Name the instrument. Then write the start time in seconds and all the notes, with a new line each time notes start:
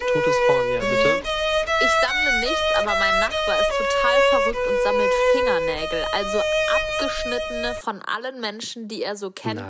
violin
0.00 B4
0.80 C#5
1.24 D#5
1.66 E5
2.07 F#5
2.45 D#5
2.88 E5
3.30 D#5
3.70 C#5
4.52 B4
5.77 D#5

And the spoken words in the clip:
Totes Horn, ja, bitte. Ich sammle nichts, aber mein Nachbar ist total verrückt und sammelt Fingernägel. Also abgeschnittene von allen Menschen, die er so kennt, Nein.